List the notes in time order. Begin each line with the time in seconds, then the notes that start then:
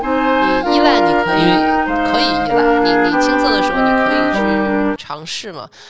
0.00 C4 D#4 C5 G#5
0.61 D4 F4 A#4 F5
1.25 D#4 G5
1.86 G#3 C5 F5
2.48 A#3 D4 A#4
2.82 G#4
3.10 B3 G4 G5
3.71 C4 D#5
4.05 D4
4.32 G3 D#4 A#4
4.65 D4